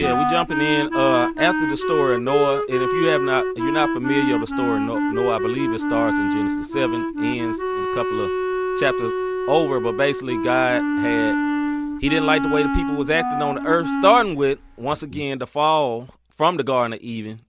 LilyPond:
\new Staff \with { instrumentName = "clarinet" } { \time 4/4 \tempo 4 = 135 b4 dis'4 e'4 dis'4 | fis'4 gis'4 fis'2 | e'4 d'4 cis'4 d'8 g'8 | fis'8 e'8 d'2 e'4 |
d'8 e'8 fis'2.~ | fis'2. e'4 | d'2. cis'4~ | cis'4. b4 cis'16 d'16 cis'4 | }